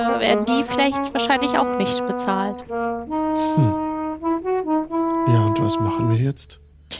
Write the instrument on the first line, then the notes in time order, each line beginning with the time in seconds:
saxophone
0.01 A#3
0.23 G#3
0.45 A#3
0.66 B3
0.88 C#4
1.11 A#3
1.32 B3
2.66 A#3
3.07 D#4
4.19 E4
4.41 F#4
4.63 D#4
4.87 E4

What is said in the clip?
werden die vielleicht wahrscheinlich auch nicht bezahlt. Ja, und was machen wir jetzt?